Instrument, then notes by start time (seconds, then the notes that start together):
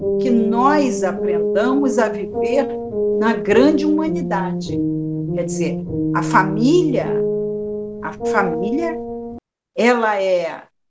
tuba
0.00 G3
1.14 G#3
2.33 A#3
2.90 G#3
3.52 G3
4.06 F3
4.68 D#3
5.27 F3
5.89 D#3
7.02 G#3
8.20 A#3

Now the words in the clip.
que nós aprendamos a viver na grande humanidade. Quer dizer, a família, a família, ela é